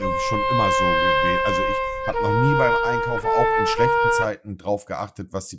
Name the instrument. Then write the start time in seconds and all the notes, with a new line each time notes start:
oboe
0.00 C5
2.13 A#4
3.23 A4
3.76 A#4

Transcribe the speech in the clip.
schon immer so gewesen. Also ich habe noch nie beim Einkaufen auch in schlechten Zeiten drauf geachtet, was die